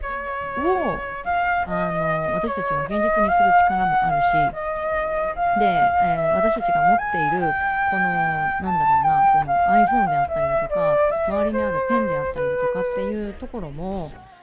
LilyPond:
\new Staff \with { instrumentName = "flute" } { \time 4/4 \tempo 4 = 146 cis''2. f''4 | dis''2 cis''4 dis''4 | f''4 fis''4 f''4 dis''4~ | dis''4 f''2 e''4 |
f''4 gis''4 g''2~ | g''4 a''4 g''4 f''4 | g''8 f''8 e''4 d''4 e''8 d''8 | c''2 b'2 | }